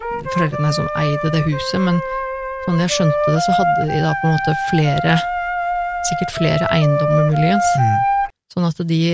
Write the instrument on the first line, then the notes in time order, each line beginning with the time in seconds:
flute
0.00 A#4
0.24 C5
0.51 D5
1.51 C5
2.88 D5
3.35 F5
3.87 G5
4.83 F5
6.32 E5
6.80 D5
7.32 F5
7.77 G5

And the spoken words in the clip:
foreldrene som eide det huset, men sånn jeg skjønte det, så hadde de da på en måte flere Sikkert flere eiendommer, muligens. Mm. Sånn at de